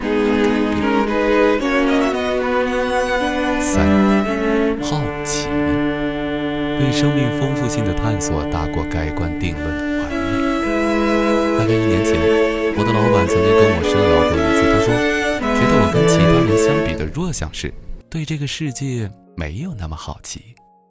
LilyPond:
<<
  \new Staff \with { instrumentName = "violin" } { \time 4/4 \tempo 4 = 113 gis'4. ais'8 b'4 cis''8 dis''16 e''16 | dis''8 b'8 fis''2 e''4~ | e''4 fis''2.~ | fis''1~ |
fis''2. e''4~ | e''2 cis''2 | b'4 cis''4 d''4 e''4 | fis''4 e''4 d''4 cis''4 | }
  \new Staff \with { instrumentName = "violin" } { \time 4/4 dis'2 gis'4 fis'4~ | fis'2 b'2 | a'1~ | a'1~ |
a'1 | b'2 a'2 | b'4 a'4 gis'4 a'4~ | a'4 b'4 a'8 gis'8 a'4 | }
  \new Staff \with { instrumentName = "viola" } { \time 4/4 b4. cis'8 dis'4 cis'4 | b2 d'2 | cis'4 d'2.~ | d'1~ |
d'2. e'4~ | e'1~ | e'2 d'4 e'4 | d'4 b4 e'2 | }
  \new Staff \with { instrumentName = "cello" } { \time 4/4 gis2. ais4 | b2. g4 | a4 d2.~ | d1~ |
d2 d'4 cis'4 | gis2 a2 | gis4 a4 b4 cis'4 | d'4 gis4 e4 a4 | }
>>